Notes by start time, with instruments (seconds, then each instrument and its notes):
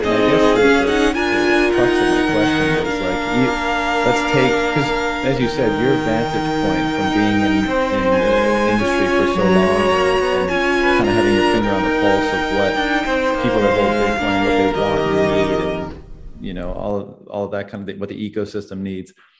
0.00 cello C4, viola D#4, violin G#4 D#5
0.56 cello C#4, viola C#4, violin F5
0.86 viola D#4, violin F#5
1.14 cello D4, viola F4, violin A#4 G#5
1.72 cello D#4, violin F#5
2.28 cello D#3, viola D#4
2.84 cello A#3, viola D4, violin F5
5.40 cello D#3, viola D#4, violin G5
7.08 cello D#4
7.66 cello C4, violin C5
8.11 violin G#5
8.24 cello G#3
8.78 cello C#4, viola F4, violin C#5
9.34 cello F#3, viola F#4, violin A#5
9.64 cello G#3
9.90 cello A#3
10.19 cello B3
10.47 cello C#4, viola F4, violin G#5
10.81 violin B4
11.03 cello D4, violin A#4 A#5
11.62 viola D#4, cello D#4, violin G5
12.76 cello D4
13.05 cello C4, violin C5
13.34 cello A#3
13.60 cello G#3, violin F5
14.17 cello A#3, viola D4, violin A#4
14.74 cello D#3, viola G4, violin D#5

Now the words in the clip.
And i guess the the the crux of my question was like let's take because as you said your vantage point from being in in the industry for so long and and kind of having your finger on the pulse of what people that hold bitcoin what they want and need and you know all of, all of that kind of thing, what the ecosystem needs.